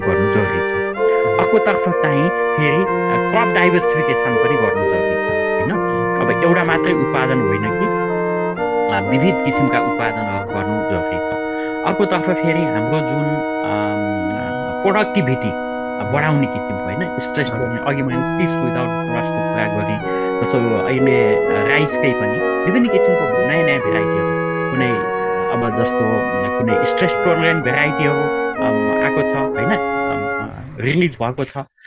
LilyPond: <<
  \new Staff \with { instrumentName = "trumpet" } { \time 4/4 \tempo 4 = 63 d''4 f''4 d''4 c''4 | d''4 dis''4 d''4 c''4~ | c''4 f''2 fis''4~ | fis''1~ |
fis''2. gis''4~ | gis''4 fis''4 e''4 dis''4 | e''8 dis''8 cis''2 dis''4 | f''4 fis''4 dis''4 f''4 | }
  \new Staff \with { instrumentName = "horn" } { \time 4/4 ais'4 c''4. ais'4 a'8 | ais'4. a'8 ais'2 | a'4 ais'2.~ | ais'2. b'4~ |
b'1~ | b'4 ais'4 gis'4 fis'4 | b'2 ais'4 b'4~ | b'4 ais'4 gis'2 | }
  \new Staff \with { instrumentName = "trombone" } { \time 4/4 g'4 f'2.~ | f'4 dis'4 f'4 g'4 | f'8 dis'8 d'8 dis'8 f'8 d'8 dis'4~ | dis'1~ |
dis'2. e'4 | dis'4 cis'4 b8 cis'8 dis'8 cis'8 | b4 gis'4 fis'2 | gis'4 cis'4 dis'4 cis'4 | }
  \new Staff \with { instrumentName = "tuba" } { \time 4/4 g4 a4 ais4 f4 | ais8 a8 g4 f4 dis4 | f4 ais8 c'8 d'8 ais8 dis'4~ | dis'2. b4~ |
b2. e4~ | e4 fis4 gis8 ais8 b8 ais8 | gis8 fis8 e4 fis4 b4 | ais8 gis8 ais4 c'4 cis'4 | }
>>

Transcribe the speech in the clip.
गर्नु जरुरी छ। अर्कोतर्फ चाहिँ फेरि क्रप डाइभर्सिफिकेसन पनि गर्नु जरुरी छ होइन? अब एउटा मात्रै उत्पादन होइन कि विविध किसिमका उत्पादनहरू गर्नु जरुरी छ। अर्कोतर्फ फेरि हाम्रो जुन प्रोडक्टिभिटी बढाउने किसिमको होइन? स्ट्रेस अघि मैले सिफ्ट विदाउट बोनसको कुरा गरेँ जस्तो अहिले राइसकै पनि विभिन्न किसिमको नयाँ नयाँ भेराइटीहरू कुनै अब जस्तो कुनै स्ट्रेस टोलरेन्ट भेराइटीहरू आएको छ होइन? रिलिज भएको छ।